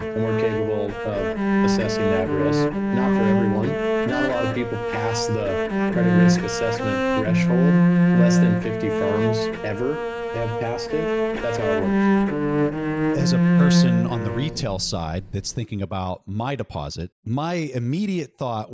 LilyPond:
\new Staff \with { instrumentName = "cello" } { \time 4/4 \tempo 4 = 132 a2 ais8 a8 g4 | a4 d4 g2 | a4 d'8 c'8 ais2 | a8 g8 f4 ais4 c'4 |
f2. a4~ | a4 ais2. | a4 ais8 a8 g4 d4 | dis4 f2 ais,4 | }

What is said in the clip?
And we're capable of assessing that risk. Not for everyone. Not a lot of people pass the credit risk assessment threshold. Less than 50 firms ever have passed it. That's how it works. As a person on the retail side that's thinking about my deposit, my immediate thought